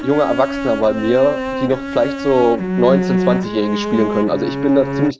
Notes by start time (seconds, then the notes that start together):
0.00 C#4
0.84 C4
1.73 C#4
2.58 F#3
3.42 G#3
4.27 C#3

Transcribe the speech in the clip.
junger Erwachsener bei mir, die noch vielleicht so 19-, 20-Jährige spielen können. Also ich bin da ziemlich